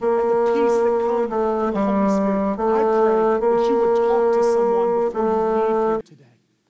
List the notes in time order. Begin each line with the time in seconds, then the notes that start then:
0.00 A#3
1.29 A3
1.73 G3
2.56 A3
3.39 A#3
5.13 A3